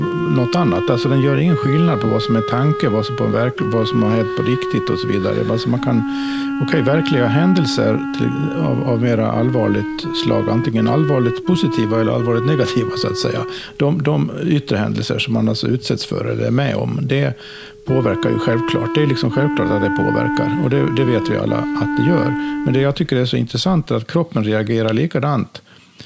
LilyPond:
\new Staff \with { instrumentName = "clarinet" } { \time 4/4 \tempo 4 = 84 f'2 gis'2~ | gis'4 fis'2. | cis'1~ | cis'4 dis'4 e'4 fis'4 |
e'4 fis'2 gis'4~ | gis'1~ | gis'4 e'2 d'4~ | d'4 e'4 d'2 | }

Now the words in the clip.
något annat. Alltså den gör ingen skillnad på vad som är tanke, vad som, på verk, vad som har hänt på riktigt och så vidare. Alltså man kan, okay, verkliga händelser till, av, av mera allvarligt slag, antingen allvarligt positiva eller allvarligt negativa, så att säga. De, de yttre händelser som man alltså utsätts för eller är med om, det påverkar ju självklart. Det är liksom självklart att det påverkar och det, det vet vi alla att det gör. Men det jag tycker är så intressant är att kroppen reagerar likadant